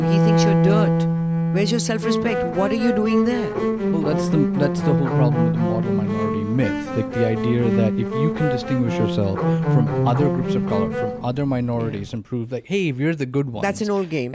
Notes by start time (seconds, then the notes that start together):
0.00 E3
2.01 A3
2.28 B3
2.55 C4
2.79 B3
3.04 A3
3.30 G#3
3.58 A3
3.77 G3
4.09 F3
4.31 G3
4.55 F3
4.81 E3
5.09 D3
5.32 E3
5.58 F3
5.83 G3
6.08 A3
6.61 D4
6.85 C4
7.11 B3
7.34 A3
7.60 G3
8.10 A3
8.37 B3
8.63 C4
8.86 F3
9.40 E3
9.63 D3
9.89 C3
10.18 F3
10.42 G3
10.70 A3
10.91 B3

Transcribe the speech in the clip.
He thinks you're dirt. Where's your self-respect? What are you doing there? Well, that's the that's the whole problem with the model minority myth. Like the idea that if you can distinguish yourself from other groups of color, from other minorities, and prove like, hey, if you're the good one, That's an old game.